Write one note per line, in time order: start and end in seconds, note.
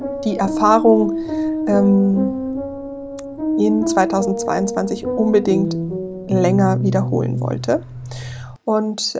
0.00 0.42 C#4
0.44 0.84 D#4
0.84 1.26 E4
1.27 1.69 D#4
1.71 2.13 B3
2.15 2.55 C4
2.55 3.38 C#4
3.38 3.80 D#4
3.80 4.17 E4
4.17 5.01 A#3
5.03 5.45 B3
5.46 5.88 E3
5.89 6.30 F#3
6.30 7.56 B2